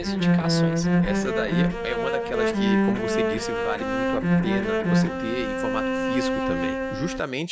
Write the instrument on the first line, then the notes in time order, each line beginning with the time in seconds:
cello
0.03 G3
0.19 F3
0.41 E3
0.83 F3
1.06 G3
1.26 A3
1.50 F3
1.71 A#3
2.33 A3
2.53 G3
2.97 A3
3.37 A#3
3.79 C4
4.22 F3
4.43 G3
4.63 A3
4.85 F3
5.07 C4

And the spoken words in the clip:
as indicações. Essa daí é uma daquelas que, como você disse, vale muito a pena você ter em formato físico também. Justamente